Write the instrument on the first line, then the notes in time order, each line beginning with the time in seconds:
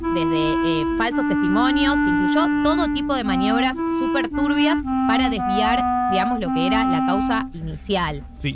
clarinet
0.00 E4
1.08 D4
3.21 C4
3.74 E4
4.29 D4
4.82 C4
5.34 B3
6.41 C4